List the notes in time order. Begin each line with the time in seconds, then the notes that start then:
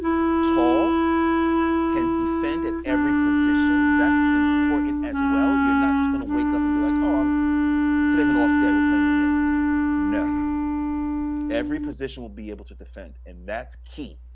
0.00 E4
2.85 D4
5.09 C#4
6.25 D4